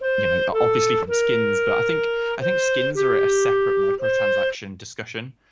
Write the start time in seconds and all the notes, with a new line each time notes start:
0.00 C5
0.52 A4
1.07 A#4
2.39 C5
2.94 G4
3.99 C5